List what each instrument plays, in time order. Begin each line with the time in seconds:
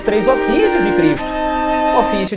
0.00 cello D#4, viola G4, violin A#4 G5
0.59 cello D4, viola F4
1.17 cello C4, viola D#4, violin D#5 A5